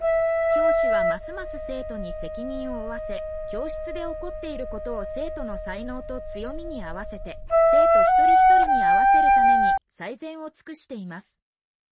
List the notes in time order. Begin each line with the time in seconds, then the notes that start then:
0.00 E5
1.12 D#5
7.49 E5
8.07 F#5
8.66 G5